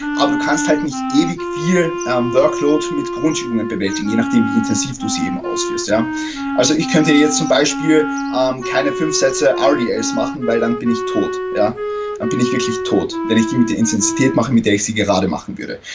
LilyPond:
\new Staff \with { instrumentName = "clarinet" } { \time 4/4 \tempo 4 = 133 d'2 c'4 f'4~ | f'1~ | f'8 dis'8 cis'2 c'4 | f'4 dis'4 cis'4 c'4~ |
c'4 cis'2 fis'4~ | fis'4 f'4 cis'4 gis'4 | fis'2 gis'4 fis'4~ | fis'4 e'4. dis'8 e'4 | }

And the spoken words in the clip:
Aber du kannst halt nicht ewig viel ähm, Workload mit Grundübungen bewältigen, je nachdem, wie intensiv du sie eben ausführst. Ja? Also ich könnte jetzt zum Beispiel ähm, keine fünf Sätze RDLs machen, weil dann bin ich tot. Ja? Dann bin ich wirklich tot, wenn ich die mit der Intensität mache, mit der ich sie gerade machen würde.